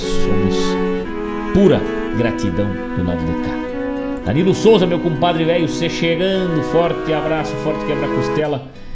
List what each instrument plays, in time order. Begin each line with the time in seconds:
0.00 cello F#3, viola C#4, violin F#4 A4
1.03 cello G#3, viola B3, violin E4 G#4
1.59 cello A3
2.11 cello B3, violin F#4
3.17 violin D#4
3.71 violin C#4
4.21 cello B2, violin D#4
6.32 cello B3, viola D#4, violin F#4
6.84 cello A#3
7.35 cello G#3, violin G#4 B4
7.93 viola E4